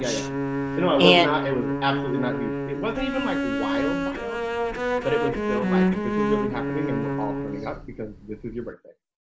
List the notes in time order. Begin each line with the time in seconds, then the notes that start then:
0.00 C#3
2.95 C#4
4.15 A#3
4.75 B3
5.02 A#3
5.35 G#3
5.62 F#3
5.94 G#3
6.50 C#3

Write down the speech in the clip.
yeah, yeah. No, it was And- not. It was absolutely not huge. It wasn't even like wild, wild, but it was still like this is really happening, and we're all turning up because this is your birthday.